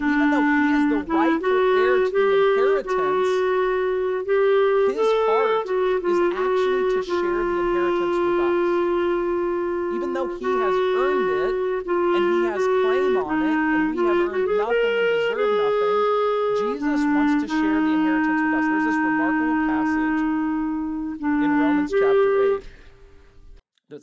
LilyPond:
\new Staff \with { instrumentName = "clarinet" } { \time 4/4 \tempo 4 = 85 d'4. e'8 fis'4 g'4 | fis'2 g'4 a'4 | fis'8 f'8 fis'4 f'2~ | f'2~ f'8. fis'4~ fis'16~ |
fis'8. f'4 fis'4 dis'4 f'16~ | f'16 fis'16 gis'16 ais'4 gis'2 d'16~ | d'8. dis'2.~ dis'16~ | dis'2 d'4 g'4 | }